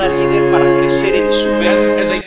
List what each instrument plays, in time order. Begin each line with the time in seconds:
0.00 cello C#3, viola F4, violin G#4 C#5
1.07 cello G#3, viola D#4, violin C5